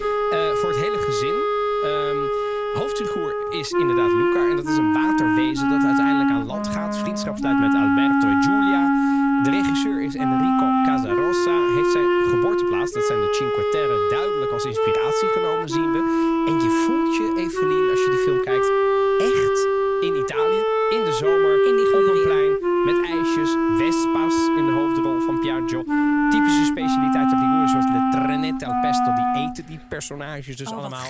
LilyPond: \new Staff \with { instrumentName = "clarinet" } { \time 4/4 \tempo 4 = 65 gis'1 | f'4 dis'4 cis'4 gis4 | cis'2. c'4 | f'2 gis'2 |
a'4 e'2 fis'4 | g'2 a'4 g'4~ | g'8 f'8 e'2. | d'4 c'2 b4 | }